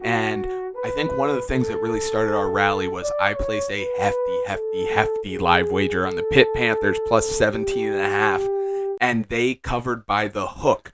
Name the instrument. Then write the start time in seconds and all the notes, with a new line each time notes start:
horn
0.00 F#4
0.74 B4
1.51 A4
3.01 D5
3.34 C#5
3.75 B4
4.51 A4
5.27 G#4
6.02 A4
7.49 G4